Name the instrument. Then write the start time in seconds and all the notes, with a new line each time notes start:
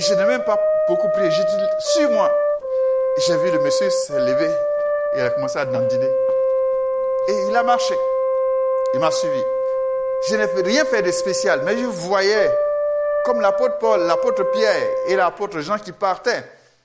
horn
0.00 D5
0.38 D#5
1.85 D5
2.61 C5
4.09 D5
5.60 C5
12.33 D5
13.82 C5